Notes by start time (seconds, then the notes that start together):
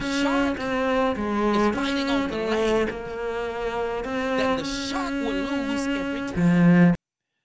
0.00 C#4
0.57 C4
1.15 G#3
1.73 C#4
2.29 A3
2.90 A#3
4.04 C4
4.59 C#4
6.35 F3